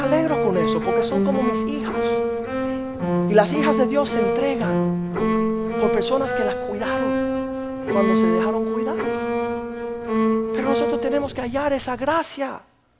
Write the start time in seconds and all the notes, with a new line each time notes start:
0.00 C4
0.26 A#3
0.54 A3
0.82 A#3
1.10 G3
1.33 A3
1.92 A#3
2.45 C4
3.00 F3
3.53 A3
4.08 A#3
4.61 F3
5.18 A3
5.70 A#3
6.24 B3
6.79 C4
7.90 A3
9.01 A#3
10.08 A3
10.64 A#3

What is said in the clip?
alegro con eso porque son como mis hijas. Y las hijas de Dios se entregan por personas que las cuidaron cuando se dejaron cuidar. Pero nosotros tenemos que hallar esa gracia.